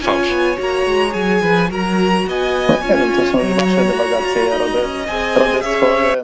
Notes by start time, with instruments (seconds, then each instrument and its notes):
0.00 cello C#4, viola F4, violin C#5 G#5
0.28 cello B3
0.56 cello A#3, viola F#4, violin A#5
0.85 cello G#3
1.10 cello F#3, viola G#4, violin G#5
1.41 cello F3, violin B4
1.68 cello F#3, viola F#4, violin A#4 A#5
2.26 cello B3, violin D#5 G#5
2.80 cello C#4, viola F4, violin C#5
3.36 cello F#3, viola F#4, violin A#5
3.91 cello F#4
4.22 cello F4
4.50 cello D#4, violin D#5
4.80 cello C#4
5.06 cello C4, viola G#4, violin G#5
5.61 cello C#4, violin C#5 E5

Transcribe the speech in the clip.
fałsz? No, nie wiem, to są już wasze dywagacje. Ja robię, robię swoje.